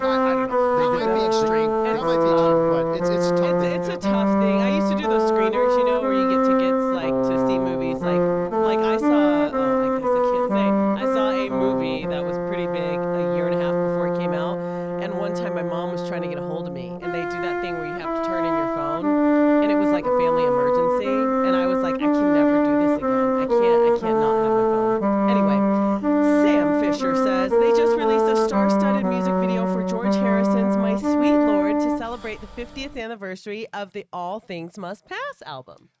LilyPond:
\new Staff \with { instrumentName = "bassoon" } { \time 4/4 \tempo 4 = 60 c'8 b8 a4 e4 f4 | g4 a8 b8 c'4 c4 | f8 a8 d'8 c'8 b8 g8 c'8 c8 | f1~ |
f4 f'4 e'4 d'4 | b4 c'4 d'4 c'8 ais8 | a4 g4 d'4 c'8 ais8 | a8 g8 fis4 g4 d'4 | }